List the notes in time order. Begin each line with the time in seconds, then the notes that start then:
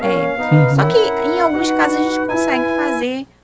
0.00 A#3 C#4 C#5 F5
0.37 B3 D#4 B4
0.75 C#4 E4 A#4 F#5
1.51 D#4 F#4 B4
2.28 E4 G#5